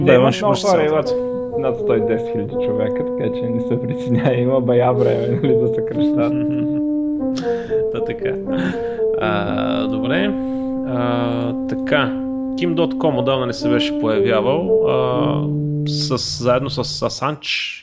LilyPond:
\new Staff \with { instrumentName = "tuba" } { \time 4/4 \tempo 4 = 119 fis2 b4 ais8 gis8 | ais4 b2.~ | b4.~ b16 gis4 a4 d'16~ | d'2~ d'16 c'8 ais8 a8 ais16~ |
ais16 g8 c'8 ais8 a8 f8 c'4~ c'16~ | c'1~ | c'2 cis'4 d'4 | g4 a4 d2 | }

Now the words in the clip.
Байван ще хора, имат над 110 хиляди човека, така че не се притеснява. Има бая време нали, да се кръщат. да, така. А, добре. А, така. Kim.com отдавна не се беше появявал. А, с, заедно с Асанч